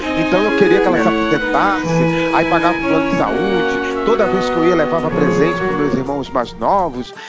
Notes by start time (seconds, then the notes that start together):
0.00 C4 D#4 D#5 G#5
0.43 C#4 E4 G#4
0.68 B3
0.92 A3 C#5 F#5
1.38 B3 D#4 B4
1.84 E3 E4 G#5
2.33 E4
2.57 D#4
2.80 C#4 C#5
3.24 A#3 C#4 F#4 F#5
3.95 E5
4.16 B3 D#5
5.09 F3 G#4 C#5
5.57 F#3 A#3 F#4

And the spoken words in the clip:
Então eu queria que ela é. se aposentasse, aí pagava o plano de saúde, toda vez que eu ia levava presente para meus irmãos mais novos.